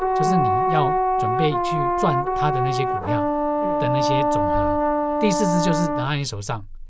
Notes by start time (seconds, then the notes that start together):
0.00 F#4
1.50 F4
2.25 F#4
3.05 D4